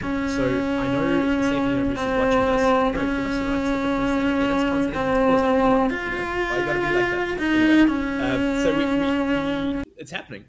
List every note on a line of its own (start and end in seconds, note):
0.02 1.95 C#4
1.95 2.94 C4
2.95 4.92 C#4
4.94 5.90 C4
5.90 7.37 F4
7.38 7.87 D#4
7.87 9.84 C#4